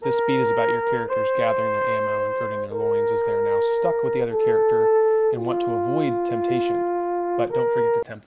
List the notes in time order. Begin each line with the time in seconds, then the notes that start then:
0.01 A#4
1.09 C5
2.71 A#4
4.30 A4
5.36 F4
7.50 A#4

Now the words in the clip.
this beat is about your characters gathering their ammo and girding their loins as they are now stuck with the other character and want to avoid temptation, but don't forget to tempt